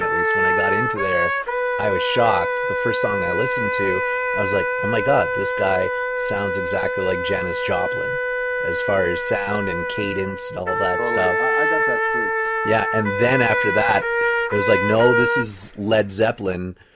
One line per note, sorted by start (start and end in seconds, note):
0.00 0.96 A4
0.96 1.44 C#5
1.46 10.66 B4
10.66 13.04 A4
13.04 14.01 B4
14.01 14.50 A#4
14.50 14.99 B4
14.99 15.47 A#4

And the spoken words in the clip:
At least when I got into there, I was shocked. The first song I listened to, I was like, "Oh my god, this guy sounds exactly like Janis Joplin." As far as sound and cadence and all that Totally. stuff. I, I got that too. Yeah, and then after that, it was like, "No, this is Led Zeppelin."